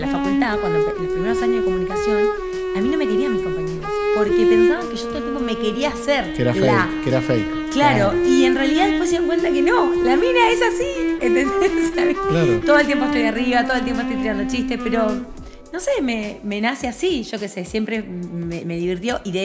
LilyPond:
\new Staff \with { instrumentName = "viola" } { \time 4/4 \tempo 4 = 126 cis'4 gis'4 fis'2 | gis'4 fis'2. | gis'4 f'4 ais2~ | ais4 dis'2.~ |
dis'4 f'4 dis'4 f'4~ | f'2. e'8 f'8 | g'8 e'8 f'8 g'8 f'8 e'8 d'4 | c'2. b4 | }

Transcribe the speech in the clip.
la facultad, cuando en los primeros años de comunicación, a mí no me querían mis compañeros porque pensaban que yo todo el tiempo me quería hacer que era la. fake, que era fake. Claro, y en realidad después se dan cuenta que no, la mina es así, ¿entendés? Claro. Todo el tiempo estoy arriba, todo el tiempo estoy tirando chistes, pero no sé, me, me nace así, yo qué sé, siempre me, me divirtió y de